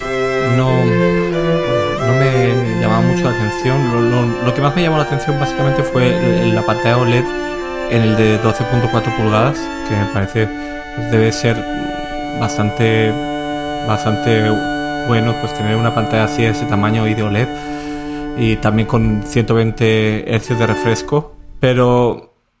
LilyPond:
<<
  \new Staff \with { instrumentName = "violin" } { \time 4/4 \tempo 4 = 91 e''4 c''4 d''4 e''8 f''16 g''16 | a''2. g''4~ | g''4 a''2. | g''2~ g''8 a''4 fis''8~ |
fis''1~ | fis''1~ | fis''1~ | fis''2. a''4 | }
  \new Staff \with { instrumentName = "violin" } { \time 4/4 c''4 a'4 b'4 c''4~ | c''2 d''2 | c''2. d''4~ | d''4. c''8 ais'8 a'4.~ |
a'1~ | a'1~ | a'1~ | a'1 | }
  \new Staff \with { instrumentName = "viola" } { \time 4/4 g'4 f'2 g'4 | f'1 | e'4 f'2.~ | f'4 d'8 e'2 d'8~ |
d'1~ | d'1~ | d'1~ | d'2. fis'4 | }
  \new Staff \with { instrumentName = "cello" } { \time 4/4 c4 f4 e8 d8 c4 | f4 f'8 e'8 d'8 c'8 ais4 | c'4 f4 f'8 e'8 d'8 c'8 | ais8 a8 b8 c'4 cis'4 d'8~ |
d'2~ d'8 d4.~ | d1~ | d1~ | d2. d'4 | }
>>